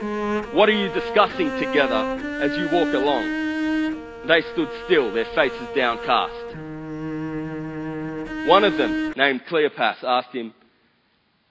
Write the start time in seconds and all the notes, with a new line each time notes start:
0.00 G#3
0.43 A#3
1.32 C4
2.20 D4
3.07 D#4
3.92 A#3
6.53 D#3
8.26 D#4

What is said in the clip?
What are you discussing together as you walk along? They stood still, their faces downcast. One of them, named Cleopas, asked him,